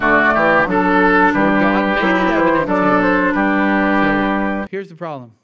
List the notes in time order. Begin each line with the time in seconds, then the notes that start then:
0.00 D3 A3 F#4 D5
0.33 E3 G4
0.66 F#3 D4 A4
1.32 G3 G4 B4
1.98 F#3 E4
2.33 E3 C5
2.63 F#3 D4 A4 D5
3.02 C5
3.32 G3 G4 B4